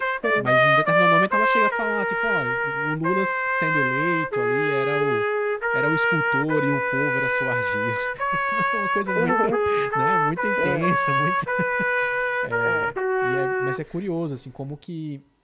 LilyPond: \new Staff \with { instrumentName = "trumpet" } { \time 4/4 \tempo 4 = 139 c''8 d''8 dis''4 d''4 c''4 | ais'2. c''4~ | c''2 gis'2~ | gis'4 ais'2 b'4~ |
b'2. cis''4~ | cis''4 b'8 a'8 gis'4 a'4 | b'4 cis''4. b'4.~ | b'4 ais'4 fis'2 | }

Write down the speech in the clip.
Sim. Mas em determinado momento ela chega a falar, tipo, ó, o Lula sendo eleito ali era o era o escultor e o povo era sua argila. então é uma coisa muito, uhum. né, muito intensa, é. muito é, é. e é, mas é curioso, assim, como que